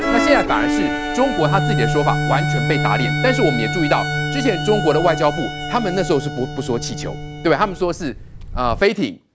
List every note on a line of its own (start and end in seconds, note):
0.00 0.46 C#4
0.00 0.45 E4
0.00 7.82 A4
0.00 0.47 E5
0.45 7.78 D4
0.45 1.39 D4
0.45 7.81 F#5
1.39 7.80 D3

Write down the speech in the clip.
那现在反而是中国他自己的说法完全被打脸，但是我们也注意到之前中国的外交部他们那时候是不不说气球，对吧？他们说是呃飞艇。